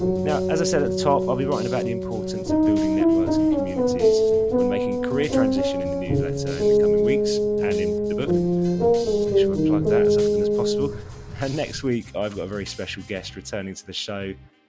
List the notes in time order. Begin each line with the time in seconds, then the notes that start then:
0.00 F#3
2.49 D#4
2.99 E4
3.26 D#4
3.51 C#4
3.76 B3
3.99 A3
4.51 B3
5.32 C4
5.56 C#4
6.08 C#3
6.58 G#3
8.27 F3
8.80 A#3
9.05 G#3
9.31 G3
9.54 D#3
9.84 G#3